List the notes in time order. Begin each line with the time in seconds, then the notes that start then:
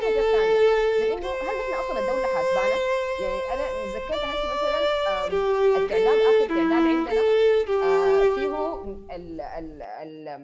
0.00 A4
1.22 C5
4.12 D5
5.30 G4
5.91 A4
6.49 E4
7.09 A4
7.66 G4